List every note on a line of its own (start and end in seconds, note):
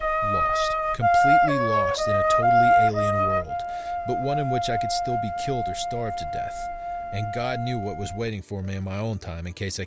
0.00 0.97 D#5
1.00 1.47 F5
1.47 1.96 C#5
1.96 2.42 D#5
2.42 2.90 F5
2.93 3.41 D#5
3.41 8.28 F5